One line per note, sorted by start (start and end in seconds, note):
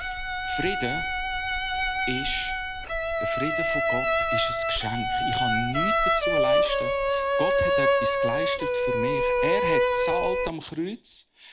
0.00 2.86 F#5
2.88 4.79 E5
4.80 5.74 F#5
5.74 6.21 E5
6.21 6.68 D5
6.68 8.58 C#5
8.58 10.49 B4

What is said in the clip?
Frieden ist der Frieden von Gott ist ein Geschenk. Ich kann nichts dazu leisten. Gott hat etwas geleistet für mich. Er hat zahlt am Kreuz